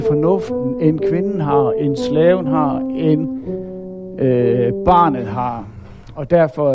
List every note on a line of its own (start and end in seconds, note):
0.00 0.47 A3
0.47 0.96 B3
0.98 1.47 G3
1.48 1.96 A3
1.96 2.43 B3
2.43 3.42 C4
3.45 4.39 F#3
4.39 5.37 G3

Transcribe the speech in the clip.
fornuften, end kvinden har, end slaven har, end øh, barnet har. Og derfor